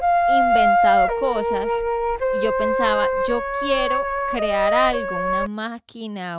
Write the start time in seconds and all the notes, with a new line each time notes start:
0.00 F5
1.08 A#4
2.20 C5
3.27 C#5
4.36 D#5
4.91 C#5